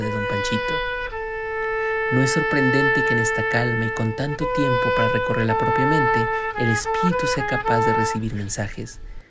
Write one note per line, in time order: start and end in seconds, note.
0.00 1.09 B4
1.11 4.38 A4
4.39 5.47 B4
5.47 6.54 A4
6.54 6.81 G#4
6.84 7.10 A4
7.10 7.37 B4
7.37 7.64 G#4
7.64 8.18 A4